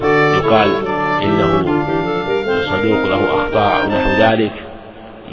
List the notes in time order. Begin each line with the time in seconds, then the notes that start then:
0.00 D3 F#4 A4 D5
0.40 A3 E4 C#5
0.62 G3
0.79 F#3 D4 D5
1.22 E3 G4 E5
1.45 C#4
1.63 D3 D4 F4 F5
1.86 E3 G4
2.03 F3 A4
2.26 G3 A#4
2.43 A3 C4 C5
2.64 A#3 D4 A#4
2.87 C4 D#4
3.08 D4 F4
3.29 A#3 D4
3.50 D#4 G5
3.72 D4
3.88 C4 C5 A5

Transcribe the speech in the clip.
يقال إنه صدوق له أخطاء أو نحو ذلك